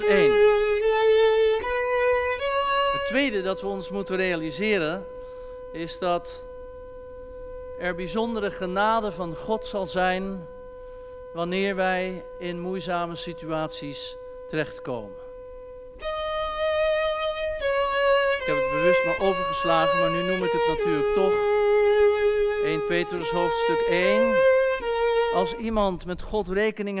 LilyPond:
\new Staff \with { instrumentName = "violin" } { \time 4/4 \tempo 4 = 75 gis'4 a'4 b'4 cis''4 | b'1~ | b'1~ | b'1~ |
b'1 | dis''2 cis''4 c''4 | cis''4. ais'8 gis'2~ | gis'4 ais'4 c''4 ais'4 | }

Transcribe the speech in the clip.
is één. Het tweede dat we ons moeten realiseren is dat er bijzondere genade van God zal zijn wanneer wij in moeizame situaties terechtkomen. Ik heb het bewust maar overgeslagen, maar nu noem ik het natuurlijk toch. 1 Petrus hoofdstuk 1. Als iemand met God rekening